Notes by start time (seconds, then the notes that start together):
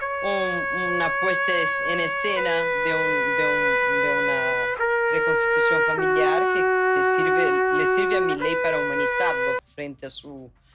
0.00 C#5
2.36 B4
4.79 A#4
5.98 F#4
8.40 B4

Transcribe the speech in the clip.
una puesta en escena de, un, de, un, de una reconstitución familiar que, que, sirve, le sirve a mi ley para humanizarlo frente a su,